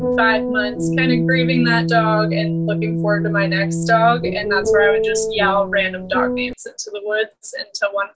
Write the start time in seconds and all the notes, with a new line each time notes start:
0.00 B3
0.75 E3
4.23 F#3
4.42 G#3
4.63 A3
5.37 F#3
6.13 B3